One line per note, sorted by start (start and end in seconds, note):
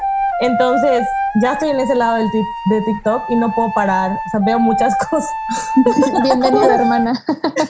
0.00 0.32 G5
0.32 0.97 F5
0.97 1.29 G5
1.29 1.63 G#5
1.65 3.00 A#5
3.03 4.38 A5
4.40 5.03 G5
5.03 6.38 A5
6.39 7.06 G5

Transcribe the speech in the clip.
Entonces, ya estoy en ese lado del de TikTok y no puedo parar. O sea, veo muchas cosas. Bienvenida, hermana.